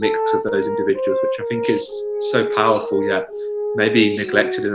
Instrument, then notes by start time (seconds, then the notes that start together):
horn
0.01 A4
0.45 A#4
0.94 C5
1.38 A#4
1.88 G#4
2.79 A#4
3.29 G#4
4.21 F#4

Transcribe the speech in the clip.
mix with those individuals, which I think is so powerful, yet maybe neglected in